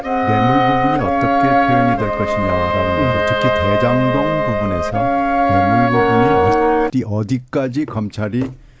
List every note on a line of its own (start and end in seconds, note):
0.00 1.01 C4
0.00 5.90 G#4
0.00 0.98 D#5
0.00 1.01 F#5
0.98 1.97 C#4
0.98 1.97 C#5
0.98 1.98 F5
1.97 4.92 G#3
1.97 4.92 C5
1.97 4.91 D#5
4.91 5.91 C#4
4.91 6.90 C#5
4.91 5.89 F5
5.90 6.90 A#3
5.90 6.40 C#4
5.90 6.89 F#5
6.40 6.90 D#4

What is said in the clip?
뇌물 부분이 어떻게 표현이 될 것이냐라는 거죠. 음. 특히 대장동 부분에서 뇌물 부분이 어디 어디까지 검찰이